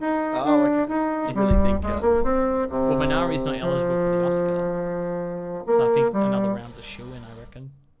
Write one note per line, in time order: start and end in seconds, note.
0.00 0.44 D#4
0.44 0.88 D4
0.88 1.33 D#4
1.35 1.80 G3
1.82 2.01 G#3
2.01 2.23 A#3
2.23 2.68 C4
2.69 3.59 C3
3.61 5.64 F3
5.66 6.11 A#3
6.12 6.57 G3